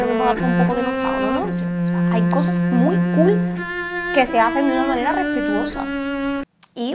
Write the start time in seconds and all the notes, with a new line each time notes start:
0.00 A3
0.39 F3
0.70 C4
1.42 F3
3.56 F4
4.26 E4
4.98 D4
5.73 C#4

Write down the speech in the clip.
lo mejor hasta un poco denostado, ¿no? no o sea, hay cosas muy cool que se hacen de una manera respetuosa. Y